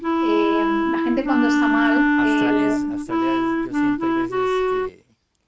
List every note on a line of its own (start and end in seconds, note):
0.00 1.22 E4
1.22 3.06 D4
3.06 3.68 E4
3.70 3.97 D4
3.97 4.28 E4
4.28 4.89 F#4